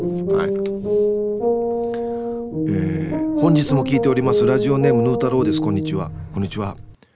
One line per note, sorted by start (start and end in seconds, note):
0.00 0.26 F3
0.26 0.82 G3
0.84 1.39 G#3
1.39 2.51 A#3
2.51 3.08 D#3
3.11 3.35 D#4
3.35 3.64 D4
3.68 3.93 C4
3.93 4.21 A#3
4.23 4.80 G#3
4.80 5.36 A#3
5.38 5.95 D#3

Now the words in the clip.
はい。えー、本日も聞いておりますラジオネームヌー太郎です。こんにちは。こんにちは。